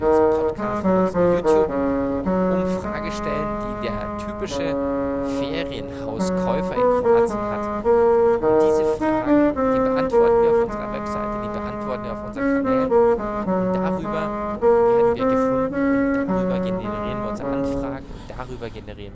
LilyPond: \new Staff \with { instrumentName = "bassoon" } { \time 4/4 \tempo 4 = 107 dis4 gis8 fis8 f8 dis8 cis4 | fis4 gis2. | cis2. fis4 | b8 ais8 gis4 ais4 dis4 |
dis'8 d'8 c'4 ais4 gis4~ | gis2 cis'8 c'8 ais8 gis8 | fis4 gis4 ais4 c'4 | cis'4 fis4 gis4 cis4 | }